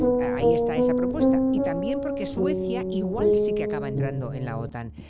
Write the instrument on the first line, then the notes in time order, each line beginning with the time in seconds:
tuba
0.00 B3
0.40 A#3
0.75 B3
1.19 C4
1.56 C#4
2.36 F#3
3.18 G#3
3.94 C#3